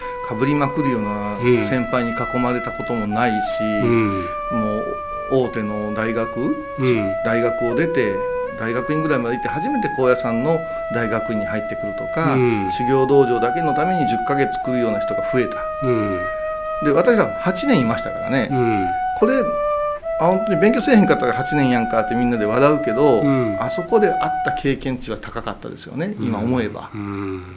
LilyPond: \new Staff \with { instrumentName = "flute" } { \time 4/4 \tempo 4 = 78 b'2 e''2 | fis''8 e''8 d''2 cis''4~ | cis''4 e''4 b'4 cis''4 | gis''4 e''2. |
gis''4 fis''2 e''4 | dis''2 e''2 | fis''4 d''4 e''4 fis''4~ | fis''4 e''2 fis''4 | }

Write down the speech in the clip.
かぶりまくるようなうん。先輩に囲まれたこともないし、うん。もう大手の大学、うん。大学を出て大学院ぐらいまで行って初めて高野山の大学院に入ってくるとか、うん。修行道場だけのために10ヶ月来るような人が増えた。うん。で私は8年いましたからね、うん。これ あ本当に勉強せえへんかったら8年やんかってみんなで笑うけど、うん。あそこであった経験値は高かったですよね今思えば、うん。